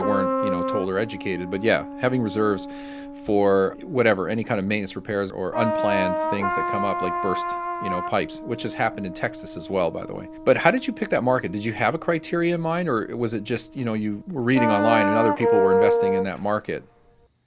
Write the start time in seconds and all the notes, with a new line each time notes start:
0.00 C4
0.85 C#4
5.52 D#4
6.41 F4
8.12 D#4
14.54 D4
15.39 A#3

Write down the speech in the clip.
weren't, you know, told or educated. But yeah, having reserves for whatever, any kind of maintenance repairs or unplanned things that come up, like burst you know pipes which has happened in texas as well by the way but how did you pick that market did you have a criteria in mind or was it just you know you were reading online and other people were investing in that market